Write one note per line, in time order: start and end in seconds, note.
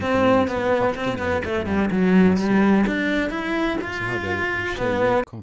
0.00 0.47 C4
0.47 0.95 B3
0.95 1.18 C4
1.18 1.42 B3
1.44 1.66 A3
1.66 1.89 G3
1.90 2.37 F#3
2.37 2.84 G3
2.87 3.30 D4
3.30 3.77 E4
3.81 4.76 F4
4.77 5.24 B3